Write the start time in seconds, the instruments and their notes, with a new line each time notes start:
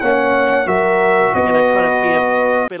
0.00 tuba A#3, trombone C#4, horn C#5, trumpet F#5
0.66 tuba F#3, trombone F#4, horn A#4, trumpet E5
1.34 tuba B3, horn B4, trumpet D#5